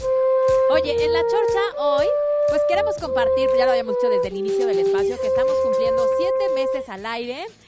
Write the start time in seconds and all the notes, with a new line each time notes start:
0.00 C5
0.85 A#4
1.72 D5
3.03 C5
3.85 B4
4.30 G4
5.15 C5